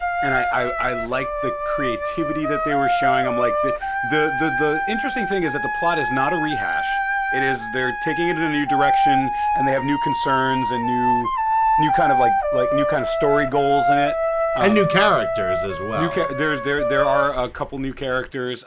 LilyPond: \new Staff \with { instrumentName = "flute" } { \time 4/4 \tempo 4 = 111 f''4 e''4 d''2~ | d''8 dis''8 f''4 d''4 g''4~ | g''2 gis''2 | g''2 gis''2 |
g''4 gis''4 ais''2 | a''8. c'''16 a''4 g''4 d''4 | e''4 f''4 e''4 d''4 | e''4 cis''2 d''4 | }